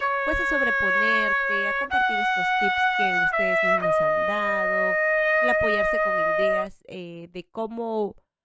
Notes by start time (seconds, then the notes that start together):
0.00 C#5
1.90 F#5
3.32 E5
3.81 D#5